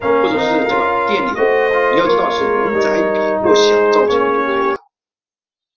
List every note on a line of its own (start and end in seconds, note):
0.00 0.32 A#3
0.00 0.35 C#4
0.00 1.35 A#4
0.00 1.34 F5
0.32 0.66 C4
0.32 0.69 D#4
0.69 1.35 C#4
0.69 1.37 F4
1.34 2.03 A3
1.34 1.71 F#4
1.34 2.05 C5
1.34 2.03 D#5
1.73 2.73 F4
2.04 2.39 A#3
2.04 3.42 A#4
2.04 3.40 C#5
2.39 2.72 G#3
2.72 3.40 G3
2.72 4.08 D#4
3.42 4.09 G#3
3.42 4.44 G#4
3.42 4.07 C5
4.07 4.76 A#3
4.07 4.76 C#4
4.07 4.76 C#5
4.44 4.76 G4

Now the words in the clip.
或者是这个电流，你要知道是容载比过小造成的就可以了。